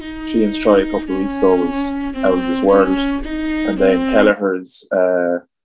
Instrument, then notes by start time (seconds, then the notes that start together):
viola
0.00 D#4
1.08 C#4
2.13 C4
2.68 C#4
3.24 D#4
3.76 C4